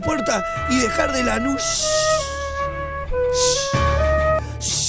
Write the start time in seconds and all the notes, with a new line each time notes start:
0.01 E5
1.78 D#5
2.18 C#5
3.11 B4
3.54 C#5
3.97 D#5